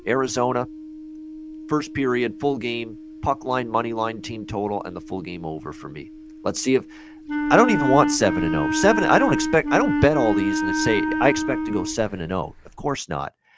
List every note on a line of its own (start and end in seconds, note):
0.00 7.27 D#4
7.27 8.18 D4
8.18 9.59 D#4
9.62 10.09 D4
10.09 11.96 D#4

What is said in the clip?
Arizona first period, full game, puck line, money line, team total, and the full game over for me. Let's see if I don't even want seven and zero. Oh. Seven. I don't expect. I don't bet all these and say I expect to go seven and zero. Of course not.